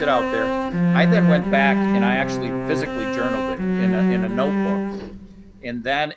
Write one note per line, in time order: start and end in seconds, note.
0.00 0.71 C4
0.72 1.43 F3
1.43 2.14 G3
2.14 2.85 C3
2.85 3.56 C4
3.57 4.27 F#3
4.27 4.99 G3